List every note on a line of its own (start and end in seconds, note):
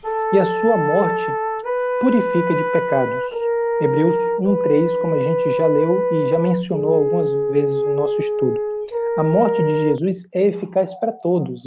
0.03 1.64 A4
1.64 3.31 B4
3.32 4.43 A#4
4.44 6.66 B4
6.69 8.90 G#4
8.90 9.98 A#4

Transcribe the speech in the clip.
E a sua morte purifica de pecados. Hebreus 1, 3, como a gente já leu e já mencionou algumas vezes no nosso estudo. A morte de Jesus é eficaz para todos.